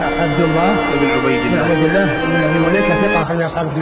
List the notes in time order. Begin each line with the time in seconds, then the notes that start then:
0.00 A#3 D4 A#4 F5
1.62 D#4 G5
1.90 D4
2.18 C4 C5
2.42 A#3
2.72 G#3 G#5